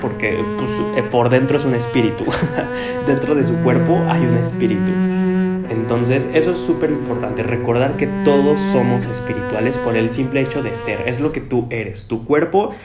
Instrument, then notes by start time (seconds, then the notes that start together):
cello
0.00 G#3
1.11 A#3
2.25 B3
3.38 E3
4.50 F#3
5.63 B2
7.89 G3
9.04 B3
10.16 A#3